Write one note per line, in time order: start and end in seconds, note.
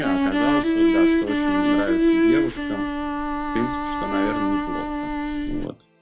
0.01 0.32 C#4
0.32 0.63 D4
0.63 1.26 E4
1.26 1.86 D4
1.86 2.49 E4
2.56 5.67 D4